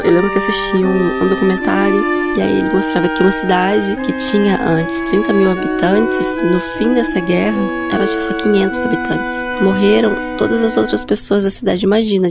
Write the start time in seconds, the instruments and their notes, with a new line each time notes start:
0.00 tuba G3, viola G4, oboe D5, clarinet A#5
0.81 tuba C4, oboe D#5, clarinet A5
1.59 tuba D4, viola F4, oboe D5
2.38 tuba D#4, viola D#4, oboe A#4, clarinet G5
3.94 tuba C4, oboe C5, clarinet G#5
4.74 tuba C#4, viola E4, oboe C#5
5.54 tuba D#4, viola F#4, clarinet F#5
5.91 oboe B4
6.34 viola E4, tuba E4, clarinet G#5
6.75 tuba D#4
7.10 tuba C#4, oboe C#5
7.53 tuba B3
7.90 tuba A3, clarinet F#5
8.70 tuba B3, oboe B4
9.50 viola D#4